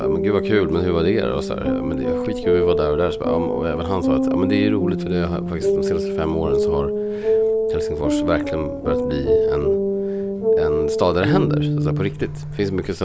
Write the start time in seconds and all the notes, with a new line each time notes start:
0.00 G3
1.64 C4
2.02 B3
2.42 A3
3.23 B3
4.01 C4
4.78 F3
5.60 G3
6.42 G#3
7.22 A3
8.02 D4
8.42 C#4
8.84 B3
9.25 A3
9.62 G3
10.41 A3
11.21 D3